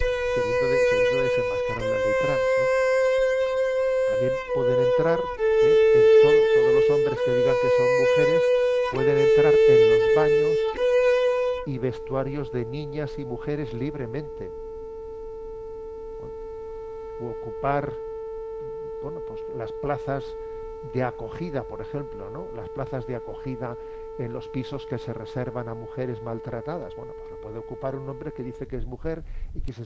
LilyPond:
\new Staff \with { instrumentName = "violin" } { \time 4/4 \tempo 4 = 67 b'2 c''2~ | c''4 b'4 a'2 | b'2 a'2 | b'4 a'2.~ |
a'1~ | a'1~ | a'1~ | a'1 | }